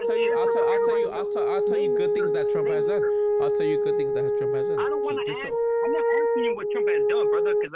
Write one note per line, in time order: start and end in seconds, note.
0.00 1.09 A#4
1.13 5.48 G#4
5.48 6.57 A#4
6.58 7.67 G#4